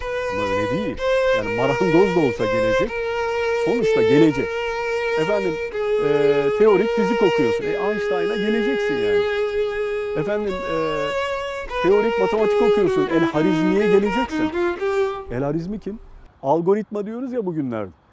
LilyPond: \new Staff \with { instrumentName = "violin" } { \time 4/4 \tempo 4 = 126 b'2 c''4 ais'4~ | ais'4 c''4 ais'2 | a'4 ais'2. | gis'2 ais'2 |
gis'1~ | gis'2 cis''2~ | cis''8 b'8 ais'4 gis'4 fis'8 e'8 | dis'4 gis'8 ais'8 dis'8 f'8 g'4 | }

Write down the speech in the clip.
Ama öyle değil. Yani marangoz da olsa gelecek. Sonuçta gelecek. Efendim e, teorik fizik okuyorsun. E Einstein'a geleceksin yani. Efendim e, teorik matematik okuyorsun. El Harizmi'ye geleceksin. El Harizmi kim? Algoritma diyoruz ya bugünlerde.